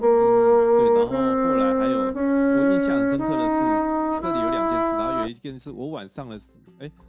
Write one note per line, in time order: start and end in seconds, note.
0.00 1.05 A#3
1.09 2.13 C4
2.13 3.18 C#4
3.18 4.22 D#4
4.22 5.27 E4